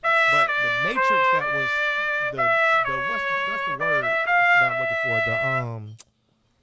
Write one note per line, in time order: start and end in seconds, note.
0.03 0.47 E5
0.47 0.94 D5
0.95 1.40 C5
1.40 2.35 D5
2.37 2.84 E5
2.84 3.78 C#5
3.79 4.02 D5
4.02 4.25 E5
4.26 4.70 F5
4.70 5.64 E5